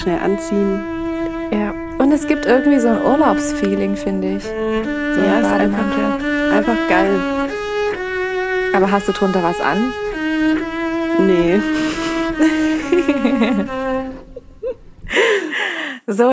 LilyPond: \new Staff \with { instrumentName = "cello" } { \time 4/4 \tempo 4 = 136 e'1~ | e'4 d'2.~ | d'2 a4 d'4~ | d'4 cis'4 d'4 e'4 |
cis'4 gis'4 fis'2 | gis'2. dis'4 | e'2 dis'4 e'4 | dis'4 cis'2 c'4 | }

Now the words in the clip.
schnell anziehen. Ja. Und es gibt irgendwie so ein Urlaubsfeeling, finde ich. So Ja, ein ist einfach- Bademantel. Einfach geil. Aber hast du drunter was an? Nee. so,